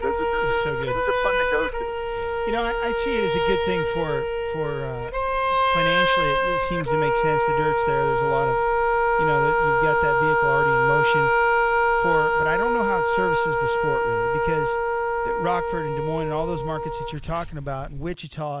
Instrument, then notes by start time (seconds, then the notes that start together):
oboe
0.00 A#4
0.86 B4
1.72 A#4
5.12 C5
6.85 A#4